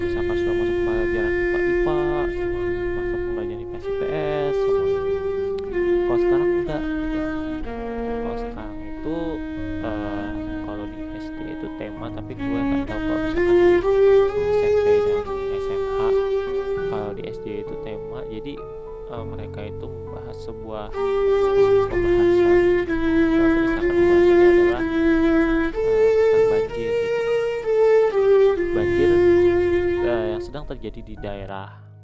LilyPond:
\new Staff \with { instrumentName = "viola" } { \time 4/4 \tempo 4 = 63 f'1 | g'2 f'4 dis'4 | ais4 dis'2.~ | dis'4 cis'8 dis'8 f'8 g'8 gis'4 |
g'2 a'2~ | a'2 g'4 f'4 | e'4 f'4 e'4 a'4 | ais'4 a'8 g'8 f'2 | }